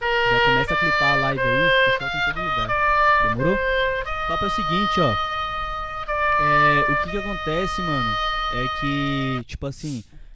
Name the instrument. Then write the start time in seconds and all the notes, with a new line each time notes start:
oboe
0.01 A#4
0.67 D5
1.36 C5
1.99 F5
2.35 D#5
2.68 D5
3.38 C5
4.05 D#5
6.07 D5
7.06 D#5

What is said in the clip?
já começa a clipar a live aí e solta em todo lugar. Demorou? O papo é o seguinte, ó. É, o que que acontece, mano? É que, tipo assim,